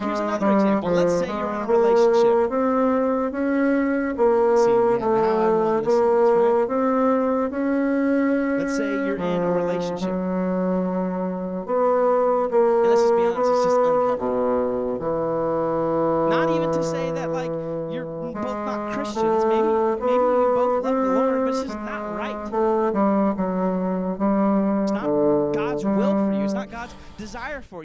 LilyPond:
\new Staff \with { instrumentName = "bassoon" } { \time 4/4 \tempo 4 = 72 gis8 g8 f8 gis8 ais4 c'4 | cis'4 ais4 a4 ais4 | c'4 cis'2 f4 | fis2 b4 ais4 |
b4 b,4 e2~ | e2 gis4 a4 | b4 c'4 gis4 a8 g8 | fis4 g4 d4 g4 | }